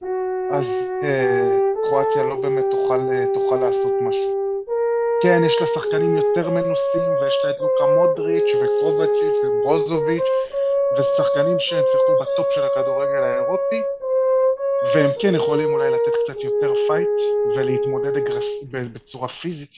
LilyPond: \new Staff \with { instrumentName = "horn" } { \time 4/4 \tempo 4 = 103 fis'2 g'4 a'4 | g'1 | ais'2 gis'4 cis''4~ | cis''4 c''4 gis'2~ |
gis'4 ais'8 c''8 cis''2 | c''4 cis''2. | c''4 cis''4 ais'2 | gis'1 | }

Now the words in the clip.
אז אה, קרואטיה לא באמת תוכל, אה, תוכל לעשות משהו. כן, יש לה שחקנים יותר מנוסים, ויש לה את לוקה מודריץ' וקרובצ'יץ' וברוזוביץ', ושחקנים שהם שיחקו בטופ של הכדורגל האירופי, והם כן יכולים אולי לתת קצת יותר פייט ולהתמודד אגרס... בצורה פיזית